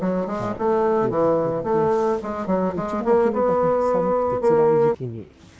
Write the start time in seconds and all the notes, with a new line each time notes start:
0.00 F#3
0.26 G#3
0.58 A3
1.10 E3
1.63 A3
2.22 G#3
2.46 F#3
2.76 G#3
3.04 A#3
3.33 B3
4.41 A#3